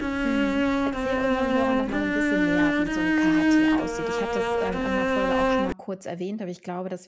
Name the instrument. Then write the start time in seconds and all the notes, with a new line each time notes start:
cello
0.00 C#4
0.93 C4
1.92 D4
2.86 D#4
3.78 A#3
4.73 C4